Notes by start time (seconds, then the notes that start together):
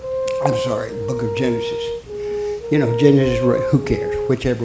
0.00 C5
0.86 A#4
2.06 G#4
2.60 A#4
3.17 C5
3.75 G#4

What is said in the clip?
I'm sorry, book of Genesis. You know, Genesis, who cares? Whichever